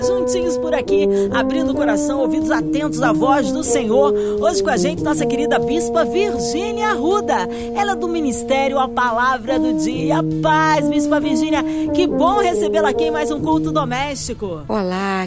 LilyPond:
\new Staff \with { instrumentName = "tuba" } { \time 4/4 \tempo 4 = 139 b2 g4 c'4 | d'4 dis'4 dis4 dis'8 d'8 | c'8 ais8 gis4. g8 f8 dis8 | ais1~ |
ais1~ | ais2 dis'4 dis4~ | dis4 d'4 dis'4. d'8 | c'8 ais8 gis4 ais4 dis4 | }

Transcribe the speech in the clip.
Juntinhos por aqui, abrindo o coração, ouvidos atentos à voz do Senhor. Hoje com a gente, nossa querida Bispa Virgínia Arruda. Ela é do Ministério A Palavra do Dia. Paz, Bispa Virgínia. Que bom recebê-la aqui em mais um culto doméstico. Olá,